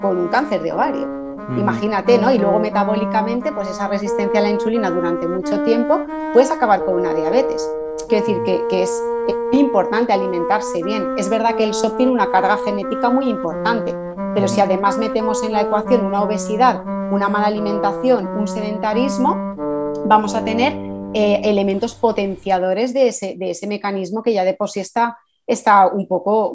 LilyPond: \new Staff \with { instrumentName = "bassoon" } { \time 4/4 \tempo 4 = 89 gis4 cis4 gis4 g8 f8 | g4 gis4 ais4 c'4 | d'4 dis'4 dis2 | ais2. b4 |
c'4 a4 b4 c'4 | f4 g4 c'8 b8 a8 g8 | fis4 g4 e4 fis4 | g4 d4 g,2 | }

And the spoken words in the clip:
con un cáncer de ovario. Imagínate, ¿no? Y luego metabólicamente, pues esa resistencia a la insulina durante mucho tiempo puedes acabar con una diabetes. Quiero decir que, es importante alimentarse bien. Es verdad que el SOP tiene una carga genética muy importante, pero si además metemos en la ecuación una obesidad, una mala alimentación, un sedentarismo, vamos a tener eh, elementos potenciadores de ese, mecanismo que ya de por sí está, está un poco